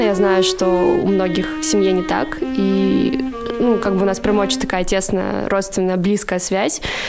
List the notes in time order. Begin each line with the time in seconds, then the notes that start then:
0.00 F4
0.10 F#4
0.60 F4
1.06 D#4
2.40 C4
3.31 A#3
4.22 C4